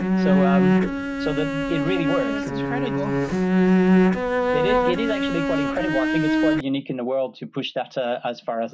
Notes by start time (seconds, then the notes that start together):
0.00 F#3
0.84 C#4
2.46 C#3
3.31 F#3
4.14 B3
4.94 C#4
5.76 D#4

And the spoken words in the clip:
So, um, so that it really works. That's it's incredible. It's, it is. It is actually quite incredible. I think it's quite unique in the world to push that uh, as far as